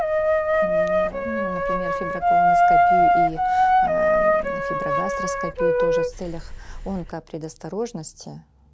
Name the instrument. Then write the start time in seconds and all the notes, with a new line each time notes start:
flute
0.00 D#5
1.11 C#5
2.19 F5
3.35 F#5
3.87 D#5
4.43 C#5
5.57 B4